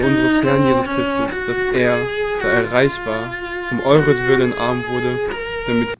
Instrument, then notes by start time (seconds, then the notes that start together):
cello
0.02 D#4
0.44 C4
0.85 C#4
1.31 F#4
1.76 G#4
2.40 F#4
2.62 F4
3.98 F#4
4.41 G#4
5.31 A#4